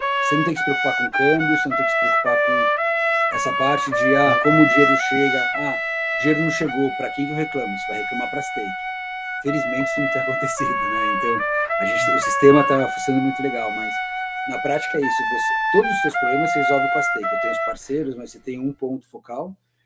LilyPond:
\new Staff \with { instrumentName = "trumpet" } { \time 4/4 \tempo 4 = 108 cis''4 fis''4 g''8 fis''8 e''4 | d''4 e''4 cis''4 d''4 | e''4 fis''4 e''2 | fis''1~ |
fis''4 e''2 cis''4~ | cis''8 d''8 e''4 cis''4 fis''4~ | fis''2. a''4~ | a''8 g''8 f''2 e''4 | }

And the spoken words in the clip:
Você não tem que se preocupar com câmbio, você não tem que se preocupar com essa parte de ah, como o dinheiro chega, ah, o dinheiro não chegou, para quem que eu reclamo? Você vai reclamar para a stake. Felizmente isso não tem acontecido, né? Então, a gente, o sistema está funcionando muito legal, mas na prática é isso. Você, todos os seus problemas se resolve com a stake. Eu tenho os parceiros, mas você tem um ponto focal